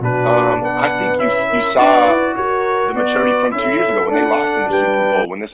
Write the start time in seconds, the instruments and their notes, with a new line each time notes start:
0.00 tuba B2, trombone D4, horn F#4, trumpet B4
0.60 tuba B3, horn B4, trumpet F#5
1.17 tuba C#4, trombone E4, trumpet E5
1.49 horn A#4
1.75 tuba D4, trombone F#4, horn B4, trumpet D5
2.07 tuba E4
2.35 tuba F#4, horn A#4, trumpet C#5
2.94 tuba B3, horn B4, trumpet D5
3.50 tuba C#4, trombone E4, horn A4, trumpet E5
4.09 tuba D4, trombone D4, trumpet F#5
4.68 tuba G3, horn B4, trumpet G5